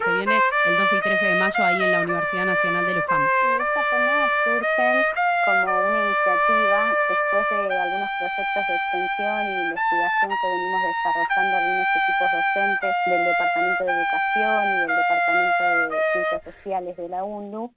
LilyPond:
\new Staff \with { instrumentName = "trumpet" } { \time 4/4 \tempo 4 = 117 ais'8 c''8 d''4 dis''4 f''8 dis''8 | d''2 c''4 d''4~ | d''4 dis''4 f''4 d''4~ | d''2. g''4~ |
g''2. a''4 | ais''2 g''2~ | g''4 f''2 g''4~ | g''4 f''2 dis''4 | }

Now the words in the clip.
se viene el 12 y 13 de mayo ahí en la Universidad Nacional de Luján. Y estas jornadas surgen como una iniciativa después de algunos proyectos de extensión y investigación que venimos desarrollando algunos equipos docentes del Departamento de Educación y del Departamento de Ciencias Sociales de la UNDU,